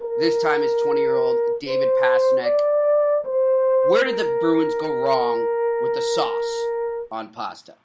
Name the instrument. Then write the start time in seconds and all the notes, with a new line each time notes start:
horn
0.00 A#4
1.65 C5
2.43 D5
3.24 C5
4.05 A#4